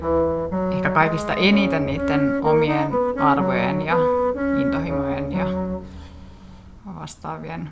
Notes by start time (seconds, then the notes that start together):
0.00 E3
0.50 F#3
0.99 G#3
1.47 C#3
1.95 C#4
2.43 A#3
2.66 D#4
2.90 B3
3.14 C#4
3.38 F#3
3.88 B3
4.33 C#4
4.86 C#3
5.32 F#3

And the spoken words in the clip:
ehkä kaikista eniten niiden omien arvojen ja intohimojen ja vastaavien